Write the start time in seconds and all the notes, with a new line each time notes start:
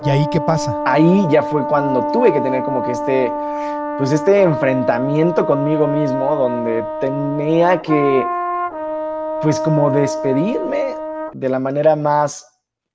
0.00 D4
4.36 D#4
7.89 F4
8.71 D#4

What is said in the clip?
¿Y ahí qué pasa? Ahí ya fue cuando tuve que tener como que este, pues este enfrentamiento conmigo mismo donde tenía que, pues como despedirme de la manera más